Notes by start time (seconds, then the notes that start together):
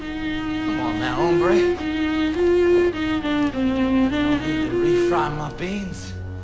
0.00 D#4
1.16 F4
1.79 D#4
2.34 F4
2.93 D#4
3.21 D4
3.52 C4
4.10 D4
4.39 D#4
4.70 F4